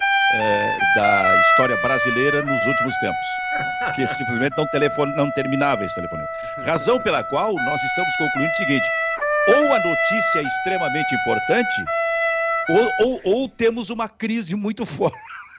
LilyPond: \new Staff \with { instrumentName = "trumpet" } { \time 4/4 \tempo 4 = 147 g''4 a''4 g''8 f''8 e''4 | d''2 e''4 fis''4~ | fis''2. e''4~ | e''1~ |
e''2~ e''8 fis''4.~ | fis''8 e''2 d''4 e''8~ | e''4. fis''2~ fis''8~ | fis''4 e''2 fis''4 | }